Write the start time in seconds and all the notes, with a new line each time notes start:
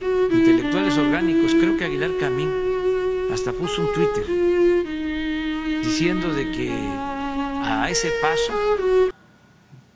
0.01 F#4
0.29 E4
0.61 D4
1.19 E4
1.82 F#4
3.63 G#4
4.27 F4
4.85 D#4
6.66 C#4
7.89 A#4
8.48 G#4
8.78 F#4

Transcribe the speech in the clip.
intelectuales orgánicos, creo que Aguilar Camín, hasta puso un Twitter diciendo de que a ese paso